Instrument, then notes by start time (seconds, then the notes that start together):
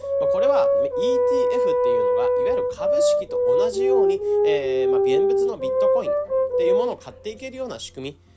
horn
0.00 C#5
0.90 B4
2.77 D5
3.29 B4
3.72 G4
4.17 G#4
4.60 G4
5.59 C5
6.03 D5
6.28 C5
6.49 B4